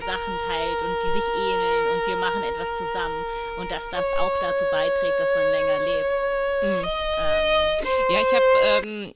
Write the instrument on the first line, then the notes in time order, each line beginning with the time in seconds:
violin
0.00 A#4
3.93 C#5
6.83 D#5
7.84 C5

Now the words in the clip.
Sachen teilt und die sich ähneln und wir machen etwas zusammen und dass das auch dazu beiträgt, dass man länger lebt. Ähm, Ja, ich habe ähm,